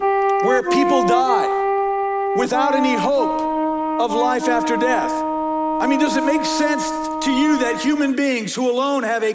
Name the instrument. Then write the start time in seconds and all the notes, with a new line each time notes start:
saxophone
0.00 G4
0.62 F4
1.23 G4
2.48 D4
3.13 D#4
4.05 D4
4.36 D#4